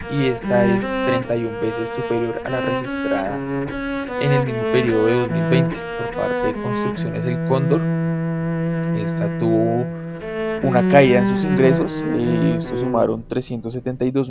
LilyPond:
\new Staff \with { instrumentName = "cello" } { \time 4/4 \tempo 4 = 147 ais4 g4 c'4 ais4~ | ais2 c'4 cis'4 | cis4 cis'4 b4 a4 | b4 e4 ais4 b4 |
gis4 e2.~ | e1~ | e4 a4 fis4 g4 | fis8 e8 dis4 e4 b,4 | }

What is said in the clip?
y esta es 31 veces superior a la registrada en el mismo periodo de 2020 por parte de Construcciones El Cóndor. Esta tuvo una caída en sus ingresos, eh, estos sumaron 372